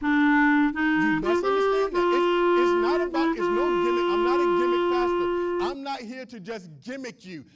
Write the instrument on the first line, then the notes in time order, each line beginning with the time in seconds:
clarinet
0.01 D4
0.73 D#4
1.22 F4
1.42 G4
1.91 F4
3.10 E4
3.37 F4